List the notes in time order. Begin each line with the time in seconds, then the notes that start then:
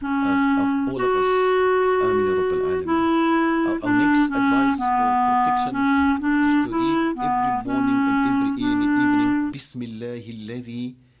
0.01 C#4
0.95 F#4
2.84 E4
3.82 D4
4.29 C#4
4.77 B3
5.71 C#4
6.19 D4
6.69 E4
7.14 B3
7.65 C#4
8.58 D4